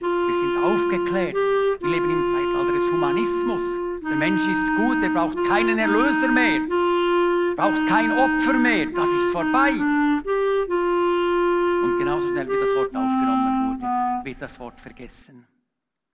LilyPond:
\new Staff \with { instrumentName = "clarinet" } { \time 4/4 \tempo 4 = 135 f'2. g'4 | f'1~ | f'4 dis'2. | f'4 dis'2 f'4~ |
f'4 dis'2. | f'4 dis'4 d'4 g'4 | f'1 | g'4 c'2 b4 | }